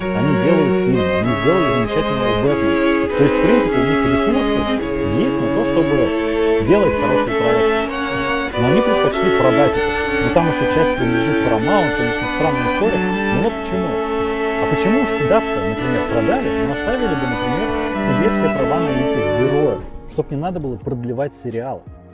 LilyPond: <<
  \new Staff \with { instrumentName = "violin" } { \time 4/4 \tempo 4 = 97 cis''4. dis''8 e''4 dis''4 | cis''4 b'4 e''4 dis''8. cis''16~ | cis''2~ cis''8. b'4 e''16~ | e''8. fis''4 d''4 e''4 fis''16~ |
fis''8. g''2 fis''4~ fis''16~ | fis''16 g''8 a''4 e''2~ e''16~ | e''2. fis''4~ | fis''4 e''4. d''4. | }
  \new Staff \with { instrumentName = "violin" } { \time 4/4 ais'4. c''8 cis''4 c''4 | gis'1~ | gis'4.~ gis'16 a'4 b'4 a'16~ | a'8. cis''4 b'4 a'4~ a'16~ |
a'8. b'4 a'2 b'16~ | b'8. a'2.~ a'16~ | a'1 | b'2 a'2 | }
  \new Staff \with { instrumentName = "viola" } { \time 4/4 fis'2 gis'2 | e'4 dis'4 cis'4. c'16 e'16~ | e'2.~ e'16 d'8 cis'16~ | cis'4.~ cis'16 fis'8 g'8 fis'8 e'8 d'16~ |
d'4.~ d'16 e'4 d'4~ d'16~ | d'4.~ d'16 cis'2~ cis'16~ | cis'4. d'8 e'8 cis'8 d'4~ | d'2 cis'4 fis'4 | }
  \new Staff \with { instrumentName = "cello" } { \time 4/4 fis2 cis4 gis4 | cis'4 c'4 cis'4 gis8. cis16~ | cis4.~ cis16 a4 gis4 a16~ | a8. ais4 b4 cis'4 d'16~ |
d'16 cis'8 b4 cis'4 d'4 b16~ | b8. fis8 g8 a2~ a16~ | a4. b8 cis'8 a8 d'8 cis'8 | b8 a8 g4 a4 d4 | }
>>